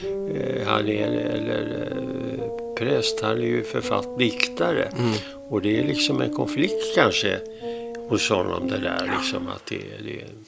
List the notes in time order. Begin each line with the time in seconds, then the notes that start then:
0.00 G3
0.96 D4
1.89 C4
2.37 A#3
2.84 A3
3.81 B3
4.75 C#4
5.73 D4
6.65 A3
7.60 A#3
8.58 C4